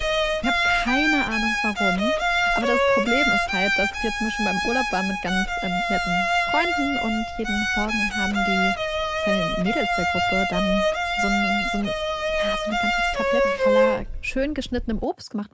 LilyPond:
\new Staff \with { instrumentName = "violin" } { \time 4/4 \tempo 4 = 137 dis''4 f''4 g''4 gis''4 | f''8 dis''8 f''4 cis''4 f''4 | g''4 gis''2. | fis''8 f''2.~ f''8~ |
f''4 fis''4 gis''8 fis''8 f''4 | dis''2 f''2 | dis''4 f''2 dis''4~ | dis''4 f''4 cis''4 c''4 | }